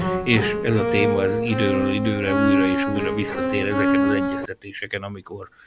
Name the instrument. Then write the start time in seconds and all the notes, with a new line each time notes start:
double bass
0.00 F#3
0.39 G#3
0.75 A#3
1.49 C4
2.24 C#4
2.96 G#3
3.34 C4
3.69 C#4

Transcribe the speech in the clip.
és ez a téma ez időről időre újra és újra visszatér ezeken az egyeztetéseken, amikor